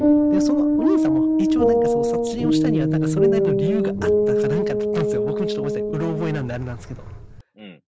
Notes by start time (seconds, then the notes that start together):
0.00 D4
0.77 D#4
1.58 A#3
2.40 D#3
3.15 G3
4.01 G#3